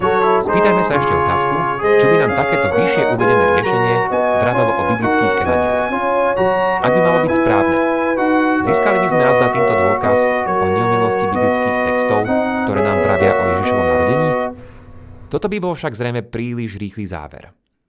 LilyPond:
<<
  \new Staff \with { instrumentName = "trumpet" } { \time 4/4 \tempo 4 = 132 cis''4 c''4 cis''2 | dis''4 f''4 fis''4 gis''4 | ais''4 gis''2 fis''4 | gis''2 ais''4 dis''4 |
gis''2 fis''4 e''4 | dis''4 e''4 dis''4 cis''4~ | cis''4 dis''2 fis''4 | e''2 dis''2 | }
  \new Staff \with { instrumentName = "horn" } { \time 4/4 a'4 gis'2. | c''4 cis''2 b'4 | ais'4 dis''4 cis''8 b'8 ais'4 | dis''4 cis''2 b'4~ |
b'2. cis''4 | b'4 cis''4 b'4 ais'4~ | ais'4 b'2 dis''4 | cis''2 b'2 | }
  \new Staff \with { instrumentName = "trombone" } { \time 4/4 fis'8 e'8 dis'4 f'2 | gis'2 cis'8 dis'8 f'4 | fis'2 f'4 fis'4~ | fis'4 f'4 fis'2 |
e'2 fis'2~ | fis'1~ | fis'2. dis'4 | gis'4 fis'2. | }
  \new Staff \with { instrumentName = "tuba" } { \time 4/4 fis4 gis4 cis2 | gis4 cis'4 ais4 gis4 | fis4 b4 cis'4 dis'8 cis'8 | b4 cis'4 fis4 b4 |
e'2 dis'4 ais4 | b4 ais4 b4 fis4~ | fis4 b2 c'4 | cis'8 b8 ais4 b2 | }
>>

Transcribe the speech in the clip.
Spýtajme sa ešte otázku, čo by nám takéto vyššie uvedené riešenie vravelo o biblických evanieliach. Ak by malo byť správne, získali by sme azda týmto dôkaz o neomilnosti biblických textov, ktoré nám vravia o Ježišovom narodení? Toto by bol však zrejme príliš rýchly záver.